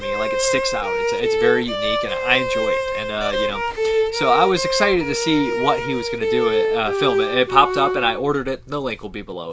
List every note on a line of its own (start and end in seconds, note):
0.00 0.81 C5
0.81 1.21 A#4
1.21 1.63 A4
1.67 2.07 D5
2.07 3.20 C5
3.20 3.30 D5
3.30 3.51 C5
3.53 3.74 A#4
3.76 4.12 A4
4.12 4.53 A#4
4.55 4.96 C5
4.98 6.20 A#4
6.20 6.82 A4
6.85 7.47 G4
7.47 8.30 F#4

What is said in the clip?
me. Like it sticks out. It's it's very unique, and I enjoy it. And uh, you know, so I was excited to see what he was going to do. Uh, film it. It popped up, and I ordered it. The link will be below